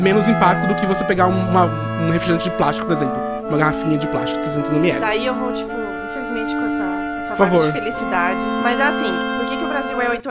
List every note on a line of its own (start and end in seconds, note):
0.00 1.15 E3
0.00 1.17 B3
0.00 1.15 G#4
0.00 0.57 E5
0.59 1.15 D5
1.15 2.28 A2
1.15 2.86 A3
1.15 3.42 E4
1.15 2.84 C#5
2.28 3.96 A3
2.86 3.42 B3
2.86 3.41 D5
3.41 3.96 C#4
3.41 7.92 A4
3.41 5.66 E5
3.96 4.53 B3
3.96 4.53 D4
4.53 5.10 C#4
4.53 5.11 E4
5.11 5.67 A3
5.11 5.68 C#4
5.66 7.94 D4
5.66 10.19 F5
7.92 10.20 A3
7.92 10.20 C4
7.92 10.19 C5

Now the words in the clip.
menos impacto do que você pegar uma- um refrigerante de plástico, por exemplo. Uma garrafinha de plástico de 600ml. Daí eu vou, tipo, infelizmente cortar essa vibe de felicidade. Mas é assim, por que, que o Brasil é oito